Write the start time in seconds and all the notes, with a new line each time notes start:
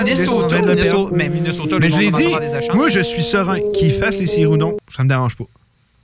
0.00 C4
0.30 A#3
0.52 G#3
0.79 G3
1.10 F3
1.60 D#3
2.12 A#3
3.48 G#3
3.72 G3
4.26 G#3